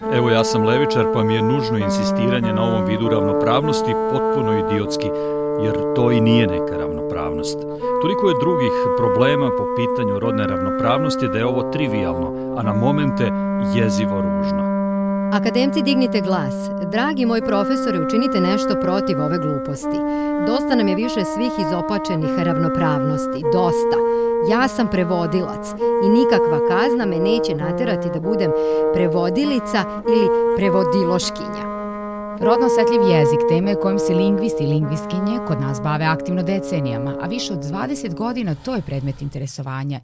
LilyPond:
\new Staff \with { instrumentName = "bassoon" } { \time 4/4 \tempo 4 = 50 a4. g8 fis8 d8 a4 | d2~ d8 b4.~ | b8 c'4 c4 g4.~ | g2~ g8 c'4.~ |
c'8 d'4 dis'4 c'4 ais8~ | ais8 gis4 ais4 dis8 f8 dis8~ | dis8 gis8 ais8 b8 gis4 ais4 | dis4 gis4 cis2 | }